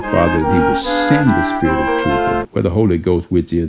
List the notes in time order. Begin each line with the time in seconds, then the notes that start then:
0.00 G#3 D#4 C5 G#5
0.12 A#5
0.23 G#5
0.39 A#3 C#4 A#4 G5
0.81 B3 D4 G#4 F5
1.25 E4 G4 G5
1.63 C4 E4 C5
1.86 A#3
2.02 A3 F4 F5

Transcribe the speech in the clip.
Father that he would send the Spirit of truth, where the Holy Ghost, which is